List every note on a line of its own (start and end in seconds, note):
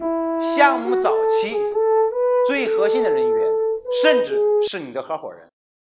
0.00 0.84 E4
0.84 1.05 F#4
1.05 1.47 A4
1.51 1.71 G#4
1.71 2.11 A4
2.11 2.54 B4
2.54 3.82 A4
3.85 4.26 B4
4.26 4.68 G#4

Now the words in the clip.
项目早期最核心的人员，甚至是你的合伙人，